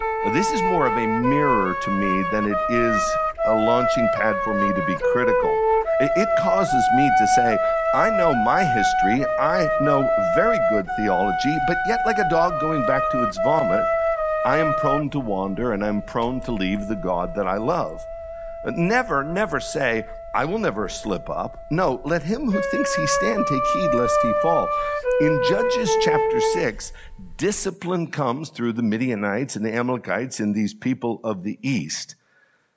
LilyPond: \new Staff \with { instrumentName = "flute" } { \time 4/4 \tempo 4 = 72 a'4. b'8 cis''4 dis''4 | e''4 cis''4 b'8 a'8 e''4 | fis''4 e''4 fis''4 dis''4 | e''4 fis''2 dis''4 |
e''4 dis''4 e''2~ | e''1~ | e''2. cis''4 | d''2 b'4 a'4 | }